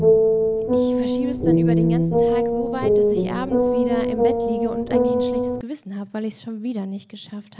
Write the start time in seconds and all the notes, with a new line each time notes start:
0.00 A3
0.68 B3
1.43 E3
2.11 A#3
2.82 G#3
3.15 F#3
3.51 B3
4.17 A#3
4.90 B3